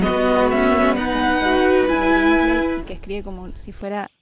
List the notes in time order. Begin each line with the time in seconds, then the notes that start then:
0.00 B3 F#4 D#5
0.09 B3
0.50 C#4 E5
0.95 D#4 B4 F#5
1.43 F#4
1.87 E4 G#5